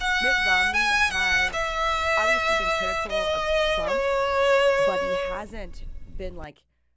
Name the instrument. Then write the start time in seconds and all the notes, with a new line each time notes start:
violin
0.00 F#5
0.73 G#5
1.11 F#5
1.52 E5
3.09 D#5
3.87 C#5